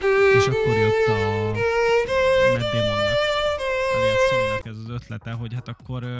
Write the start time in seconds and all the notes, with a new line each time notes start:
0.01 G4
0.51 A4
1.54 A#4
2.07 C5
2.59 D5
3.58 C5